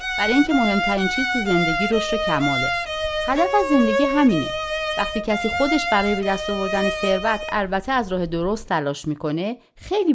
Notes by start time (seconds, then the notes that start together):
0.00 F#5
0.49 F5
0.97 F#5
1.45 F5
1.92 D#5
2.40 F5
2.85 D#5
3.35 C#5
4.28 D#5
5.29 F5
6.21 D#5